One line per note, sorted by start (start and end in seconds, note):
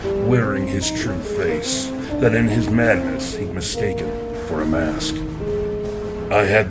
0.02 0.40 G3
0.40 0.81 C4
0.81 1.02 D#4
1.06 1.23 C#4
1.23 1.44 G#3
1.47 1.64 A#3
1.64 2.05 C4
2.08 2.48 D4
2.48 2.89 D#4
2.90 3.30 C4
3.30 3.71 G#3
3.74 4.55 A#3
4.55 4.95 D#4
4.95 5.37 D#3
5.38 6.61 G#3